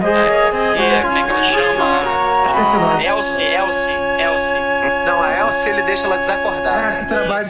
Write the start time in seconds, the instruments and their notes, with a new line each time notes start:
0.00 cello G#3, trombone G#4, clarinet C5, flute D#5
0.27 cello A#3, clarinet C#5
0.51 cello C4, clarinet D#5, flute G#5
0.76 cello G#3, trombone F#4, clarinet C5
1.00 cello C#4, trombone F4, clarinet C#5
1.27 cello D#4, trombone F#4
1.52 cello F4, trombone G#4
1.76 cello C#4, trombone F4
2.03 cello A#3, trombone F#4, flute A#5
2.53 cello G#3, clarinet D#5, flute B5
2.78 flute A#5
3.03 cello C#4, trombone F4, clarinet C#5, flute G#5
7.09 clarinet B4